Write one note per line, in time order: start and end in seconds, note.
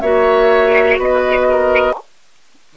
0.00 0.97 A#3
0.00 1.93 F#4
0.00 0.98 C#5
0.00 0.97 E5
0.97 1.93 B3
0.97 1.47 B4
0.97 1.93 D#5
1.49 1.93 A#4